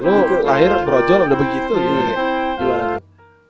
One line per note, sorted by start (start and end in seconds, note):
0.00 0.42 C3
0.00 0.42 E4
0.00 0.44 G4
0.00 0.43 C5
0.42 0.84 A3
0.42 1.27 F4
0.42 0.86 C5
0.42 0.85 F5
0.84 1.27 A#3
0.84 1.28 D5
0.84 1.71 G5
1.29 1.72 C4
1.29 1.71 E4
1.29 2.98 C5
1.71 2.14 F3
1.71 2.14 F4
1.71 2.15 A5
2.14 2.57 C4
2.14 2.57 E4
2.14 2.57 G5
2.57 2.98 A3
2.57 2.98 F4
2.57 2.98 F5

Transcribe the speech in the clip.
Lu lahir brojol udah begitu gimana? Iya. Gimana tuh?